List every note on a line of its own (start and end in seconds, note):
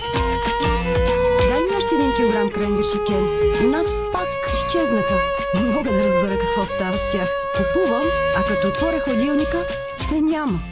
0.00 0.83 A#4
0.84 1.67 B4
1.67 2.50 A#4
2.51 4.17 G#4
4.17 5.84 C#5
5.86 6.27 C5
6.27 6.67 A#4
6.67 10.00 C#5